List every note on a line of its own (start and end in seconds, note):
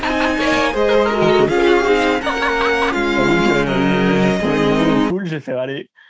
0.00 0.37 C4
0.00 0.71 D#4
0.00 0.37 D#5
0.00 0.75 G#5
0.37 0.74 A#3
0.37 0.73 C#5
0.71 1.47 G#3
0.71 1.08 G#4
0.71 1.09 C5
0.71 1.48 D#5
1.11 1.48 F#4
1.11 1.47 A#4
1.48 1.84 C#4
1.48 1.83 F4
1.48 2.21 G#4
1.48 2.21 F5
1.83 2.21 C4
1.83 2.20 D#4
2.21 2.94 A#3
2.21 4.40 C#4
2.21 2.91 A#4
2.21 2.92 F#5
2.91 3.66 G#3
2.91 3.64 F4
2.91 3.65 F5
3.65 4.40 F#3
3.65 4.38 A#4
3.65 5.11 D#5
4.39 5.11 G#3
4.39 5.11 C4
4.39 4.76 G#4
4.76 5.11 D#4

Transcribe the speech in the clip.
T'as pas vérifié avant ça J'avoue que j'ai trouvé le nom cool, j'ai fait aller.